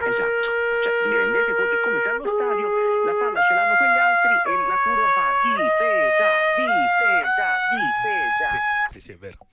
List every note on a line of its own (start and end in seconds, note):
0.00 2.22 A#4
2.25 3.35 G#4
3.35 4.45 F5
4.45 5.56 C#5
5.56 6.67 D#5
6.67 7.22 F5
7.23 7.76 F#5
7.76 8.87 G#5